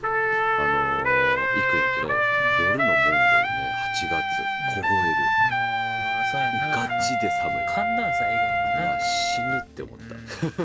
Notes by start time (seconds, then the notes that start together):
0.03 A4
1.04 B4
1.36 C5
2.08 D5
2.78 E5
3.12 F5
3.43 G5
4.82 A5
5.50 G5
6.89 F5